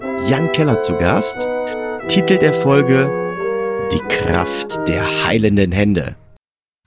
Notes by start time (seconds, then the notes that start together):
0.00 C4 E4 G4 E5
0.36 B3
0.67 A3 C5 F#5
1.36 B3 D#4 B4
1.67 A4
1.99 E3 B3 G4 E5
2.68 F3 G#4 C#5
3.34 G3 A#3 A#4
3.98 B3 B4
4.04 G#3 D#4
4.35 C#4 F4
4.69 D#3 D#4 G4 A#4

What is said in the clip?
Jan Keller zu Gast. Titel der Folge Die Kraft der heilenden Hände.